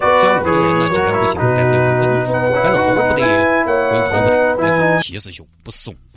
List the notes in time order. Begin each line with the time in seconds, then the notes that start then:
0.00 B3 F#4 B4 D5
0.44 E3 G#4 C#5
0.89 F#3 F#4 A#4
1.13 E4
1.36 B2 D#4 F#4 B4
2.27 B3 B4 F#5
2.50 C#4 E4
2.75 D#4 F#4
2.96 B3 D#4
3.19 E4 G#5
3.65 A#3 C#5 F#5
4.12 B3 D#4 B4
4.57 E3 E4 G#5
4.79 D#4